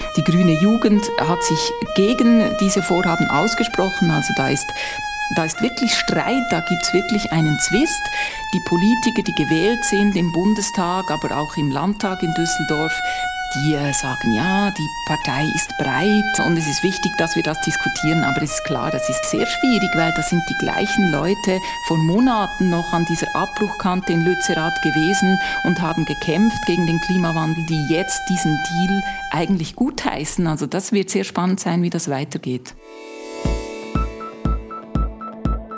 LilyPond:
\new Staff \with { instrumentName = "violin" } { \time 4/4 \tempo 4 = 65 dis''4 ais'4 dis''4 f''4 | g''4 gis''4 f''2 | fis''8 gis''8 a''4 gis''4 ais''4~ | ais''4 fis''2 gis''4 |
ais''8 gis''8 g''4 gis''4 g''8 f''8 | dis''4 f''4 g''4 ais''4 | gis''2 g''2 | gis''2 g''2 | }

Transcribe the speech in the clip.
Die grüne Jugend hat sich gegen diese Vorhaben ausgesprochen. Also da ist da ist wirklich Streit, da gibt's wirklich einen Zwist. Die Politiker, die gewählt sind im Bundestag, aber auch im Landtag in Düsseldorf, die äh, sagen, ja, die Partei ist breit und es ist wichtig, dass wir das diskutieren, aber es ist klar, das ist sehr schwierig, weil das sind die gleichen Leute von Monaten noch an dieser Abbruchkante in Lützerath gewesen und haben gekämpft gegen den Klimawandel, die jetzt diesen Deal eigentlich gutheißen. Also das wird sehr spannend sein, wie das weitergeht.